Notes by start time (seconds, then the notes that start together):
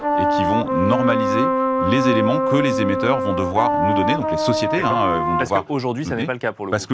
0.00 D4
0.64 C4
3.56 D4
4.20 D#4
4.80 F4